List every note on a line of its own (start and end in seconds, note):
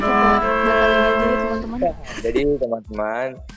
0.00 0.41 G#3
0.00 0.43 B3
0.00 1.61 E4
0.00 0.40 D5
0.41 1.61 A3
0.41 1.63 A3
0.41 1.62 C5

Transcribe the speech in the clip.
kita batalin aja ya teman-teman. jadi teman-teman